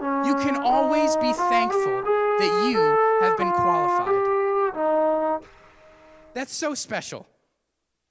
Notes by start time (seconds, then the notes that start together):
0.00 C#4
0.71 D#4
1.37 F4
1.69 G4
2.05 G#4
2.72 A4
3.38 F4
4.05 G4
4.74 D#4